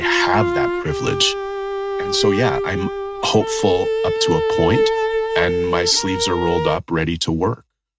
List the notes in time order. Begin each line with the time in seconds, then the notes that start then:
0.00 F4
0.86 G4
3.39 A4
5.95 A#4